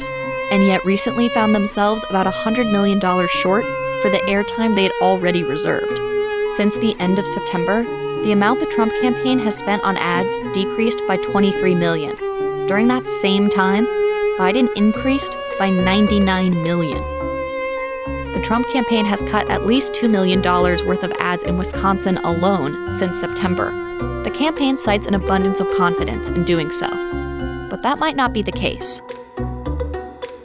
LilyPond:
\new Staff \with { instrumentName = "violin" } { \time 4/4 \tempo 4 = 69 c''4 cis''4 dis''4. cis''8 | c''4 ais'4 gis'2 | ais'4 gis'2 ais'4 | gis'2 g'4 gis'4~ |
gis'4 cis''2 c''4~ | c''4 ais'4 gis'2~ | gis'4 f'2.~ | f'4 g'4 f'2 | }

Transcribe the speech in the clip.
and yet recently found themselves about $100 million short for the airtime they had already reserved. Since the end of September, the amount the Trump campaign has spent on ads decreased by 23 million. During that same time, Biden increased by 99 million. The Trump campaign has cut at least $2 million worth of ads in Wisconsin alone since September. The campaign cites an abundance of confidence in doing so. But that might not be the case.